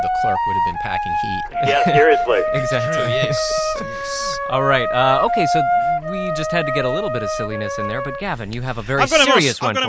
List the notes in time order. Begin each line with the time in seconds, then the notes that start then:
0.00 F#5
0.34 A#5
0.73 G#5
1.52 F5
2.26 D#5
3.75 C#5
4.50 D#5
5.26 F5
6.01 D#5
7.49 C#5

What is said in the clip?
the clerk would have been packing heat. yeah, seriously. exactly. True, yes, yes. All right. Uh, okay, so we just had to get a little bit of silliness in there, but Gavin, you have a very I've got serious a more, one I've got a